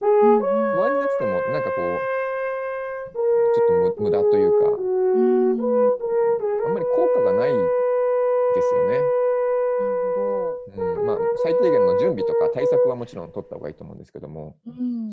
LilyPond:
\new Staff \with { instrumentName = "horn" } { \time 4/4 \tempo 4 = 148 gis'4 cis''2 c''4~ | c''2.~ c''8. ais'16~ | ais'4.~ ais'16 gis'2 fis'16~ | fis'4.~ fis'16 b'4 ais'4 gis'16~ |
gis'16 ais'8 b'2.~ b'16~ | b'1~ | b'2~ b'8 ais'8 gis'8 ais'8 | b'2 ais'4 b'4 | }